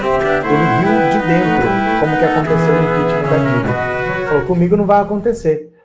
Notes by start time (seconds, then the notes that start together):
0.00 C4 G4 E5
0.23 B3 D4
0.41 A3 E4 C5 F#5
0.82 B3 B4 G5
1.19 D#4 F#5
1.43 A3
1.64 G3 E4 G5
1.84 A3
2.03 B3 D#4 F#5
2.23 A4
2.42 E3 B3 G#4 E5
3.24 C#3 C#4
3.43 A#4
3.63 B2 B4 D#5
3.69 F#4
4.05 F#3 C#5
4.25 A#4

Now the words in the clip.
Ele viu de dentro como que aconteceu o impeachment da Dilma. Falou: comigo não vai acontecer.